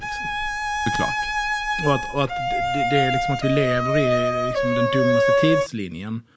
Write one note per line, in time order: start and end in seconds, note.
0.00 2.26 G#5
2.29 3.41 F5
3.41 4.54 D#5
4.54 5.67 C#5